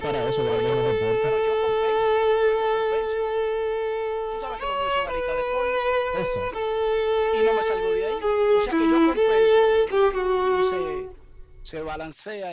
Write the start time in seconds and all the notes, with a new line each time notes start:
0.00 A4
4.59 C#5
5.07 B4
6.53 A4
8.20 G#4
8.71 E4
9.15 A4
9.90 G4
10.13 F#4